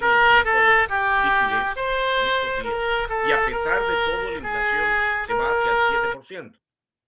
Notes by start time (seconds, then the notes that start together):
0.00 A#4
0.44 A4
0.88 G4
1.76 C5
2.64 A#4
3.09 A4
3.51 A#4
4.43 G#4
5.28 A#4